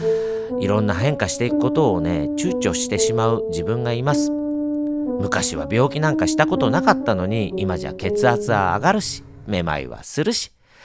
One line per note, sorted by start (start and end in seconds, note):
0.00 0.49 A3
0.49 0.96 B3
0.96 1.45 C#4
1.48 2.46 D4
2.46 2.94 B3
2.94 4.05 A3
4.08 5.06 D4
5.06 5.54 B3
5.54 6.03 C#4
6.03 6.52 D#4
6.54 7.00 C4
7.00 7.49 C#4
7.50 8.00 F#3
8.02 8.47 G#3
8.47 8.96 C#3